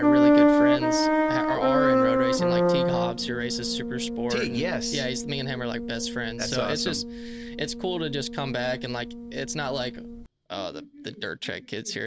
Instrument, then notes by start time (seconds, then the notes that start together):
bassoon
0.00 D4
0.79 D#4
1.60 C4
2.38 F3
3.12 A#3